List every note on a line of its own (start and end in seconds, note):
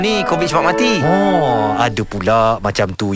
0.00 0.50 G#3
0.00 0.48 B3
0.00 0.49 B4
0.00 0.27 E5
0.27 0.50 D5
0.48 0.99 A3
0.48 0.95 E4
0.48 1.92 A4
0.48 0.99 C#5
0.97 1.95 D3
0.97 1.43 D4
0.97 1.94 F#5
1.43 1.90 C#4